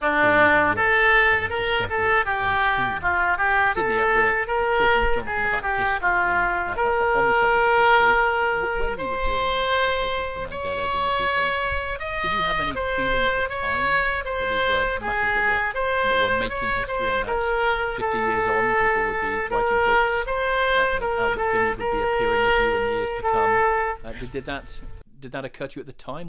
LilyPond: \new Staff \with { instrumentName = "oboe" } { \time 4/4 \tempo 4 = 80 d'4 a'4 ais'8 a'8 g'4 | f'8 g'8 a'4 ais'4 gis'8 g'8 | f'4 ais'2. | c''2 cis''2 |
dis''4 c''4 cis''4 c''4 | gis'4 c''4 cis''8 c''8 ais'4 | a'2 ais'4 c''4 | ais'8 a'8 ais'2 a'4 | }